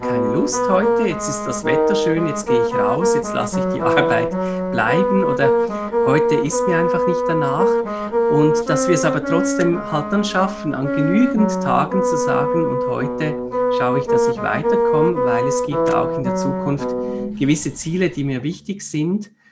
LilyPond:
\new Staff \with { instrumentName = "bassoon" } { \time 4/4 \tempo 4 = 111 b,4 b8 ais8 gis4 dis4 | gis8 ais8 b8 ais8 gis8 fis8 e4 | fis4 b4 ais8 gis8 ais4 | b2 ais8 gis8 ais4 |
c'4 cis'4 gis2 | cis'4 fis4 b2 | b,4 b4 ais8 gis8 ais4 | b4 e4 fis4 b,4 | }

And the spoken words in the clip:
keine Lust heute, jetzt ist das Wetter schön, jetzt gehe ich raus, jetzt lasse ich die Arbeit bleiben oder heute ist mir einfach nicht danach. Und dass wir es aber trotzdem halt dann schaffen, an genügend Tagen zu sagen, und heute schaue ich, dass ich weiterkomme, weil es gibt auch in der Zukunft gewisse Ziele, die mir wichtig sind